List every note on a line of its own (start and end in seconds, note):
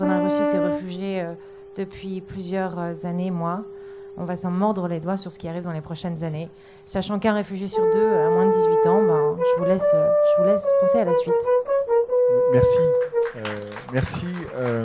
0.01 0.84 D4
0.84 7.72 G4
7.72 9.37 A4
9.37 9.58 B4
9.58 9.79 C#5
9.79 10.62 D5
10.62 11.04 C#5
11.05 11.25 B4
11.26 11.44 A#4
11.44 11.65 B4
11.65 11.86 C#5
11.87 12.08 A#4
12.09 13.12 B4
13.12 13.33 A#4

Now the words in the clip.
on a reçu ces réfugiés depuis plusieurs années, mois. on va s'en mordre les doigts sur ce qui arrive dans les prochaines années. Sachant qu'un réfugié sur deux à moins de 18 ans, ben, je, vous laisse, je vous laisse penser à la suite. Merci. Merci.